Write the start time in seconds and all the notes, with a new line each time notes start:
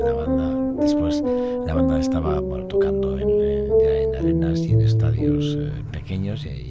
0.00 A#3
0.25 C4
0.77 D4
1.22 B3
1.73 C4
2.24 F#3
2.72 G3
3.19 G#3
3.68 A3
4.19 E3
4.68 A2
5.18 D3